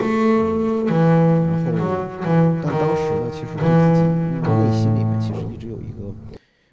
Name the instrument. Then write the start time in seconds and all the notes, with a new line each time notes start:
double bass
0.00 A3
0.89 E3
1.79 F#3
2.25 E3
2.70 D#3
3.61 E3
4.45 A2